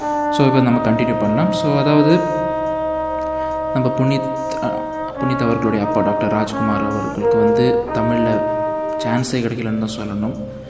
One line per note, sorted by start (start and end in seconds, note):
0.00 0.68 D4
0.70 5.13 D#4
5.14 5.81 C#4
5.81 6.49 D#4
6.50 7.18 C#4
7.18 7.87 A#3
7.88 9.24 D#4